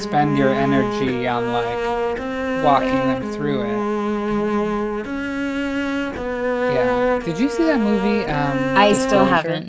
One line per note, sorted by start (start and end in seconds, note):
0.00 1.07 G#3
1.09 2.16 A#3
2.17 3.21 C4
3.21 5.05 G#3
5.05 6.12 C#4
6.16 7.21 B3
7.21 8.28 A#3
8.30 9.37 C4